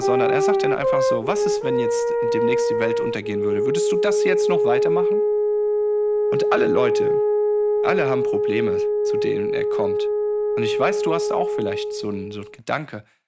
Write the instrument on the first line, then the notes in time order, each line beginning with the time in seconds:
horn
0.00 G4
0.81 C5
1.22 G#4
1.61 A#4
3.21 G#4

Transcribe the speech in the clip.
sondern er sagt ihnen einfach so, was ist, wenn jetzt demnächst die Welt untergehen würde? Würdest du das jetzt noch weitermachen? Und alle Leute, alle haben Probleme, zu denen er kommt. Und ich weiß, du hast auch vielleicht so einen, so einen Gedanke.